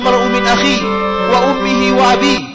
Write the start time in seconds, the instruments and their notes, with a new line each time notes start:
0.00 bassoon G3, clarinet G4, oboe B4, flute D5
0.79 clarinet A4, oboe C5
1.17 bassoon F#3
1.58 bassoon G3, clarinet G4
2.00 oboe B4